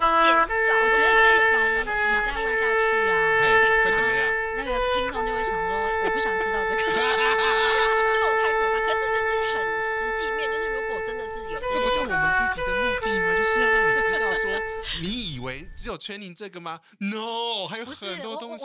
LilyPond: \new Staff \with { instrumentName = "oboe" } { \time 4/4 \tempo 4 = 129 e'4 a'2. | gis'4 a'2.~ | a'2 b'4 a'4~ | a'1~ |
a'1~ | a'1~ | a'4 b'4 fis'4 b'4 | a'1 | }